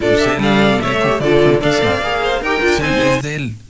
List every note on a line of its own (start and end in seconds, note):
0.00 0.37 D4
0.00 0.20 F4
0.00 0.41 A4
0.00 0.18 D5
0.18 0.39 G4
0.18 0.38 E5
0.37 0.78 G3
0.37 0.99 A4
0.37 0.82 D5
0.37 0.80 F5
0.80 1.21 A3
0.80 1.21 C#5
0.80 1.19 E5
1.02 1.22 G4
1.19 1.61 D3
1.19 1.61 F4
1.19 1.60 A4
1.19 1.60 D5
1.60 1.81 D4
1.60 2.01 A4
1.60 2.20 D5
1.60 2.43 F5
1.83 2.01 C4
2.01 2.41 A#3
2.01 2.42 G#4
2.23 2.41 C5
2.41 2.61 D#4
2.41 2.60 G4
2.41 2.81 A#4
2.41 2.80 G5
2.60 2.80 D4
2.60 2.80 F4
2.80 3.20 C4
2.80 3.21 D#4
2.80 3.21 C5
2.80 3.21 G#5